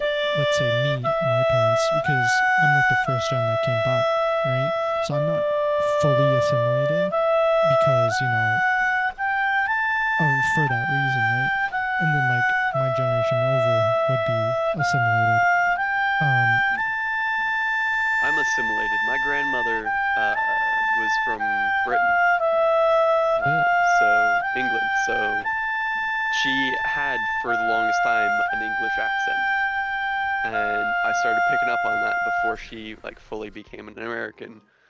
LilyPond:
\new Staff \with { instrumentName = "clarinet" } { \time 4/4 \tempo 4 = 59 d''4 e''4 fis''4 e''4~ | e''4 d''2 e''4 | fis''4 g''8 a''4 g''4 fis''8~ | fis''8 e''2 f''4 g''8~ |
g''8 a''2. g''8 | a''4 g''8 f''8 e''4 f''4 | g''4 a''2 f''4 | g''2 f''2 | }